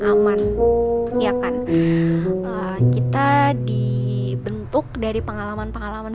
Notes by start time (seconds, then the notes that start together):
0.00 G#3
0.57 A#3
1.11 B3
1.67 E3
2.22 F#3
2.78 B2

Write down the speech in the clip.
aman ya kan? Uh, kita dibentuk dari pengalaman-pengalaman